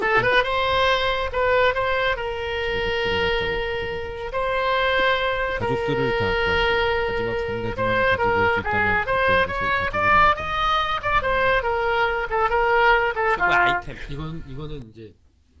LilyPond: \new Staff \with { instrumentName = "oboe" } { \time 4/4 \tempo 4 = 139 a'8 b'8 c''2 b'4 | c''4 ais'2.~ | ais'2 c''2~ | c''4 ais'2.~ |
ais'2 c''4 ais'4 | gis'4 c''4 cis''4 d''4 | dis''4. d''8 c''4 ais'4~ | ais'8 a'8 ais'4. a'8 f'4 | }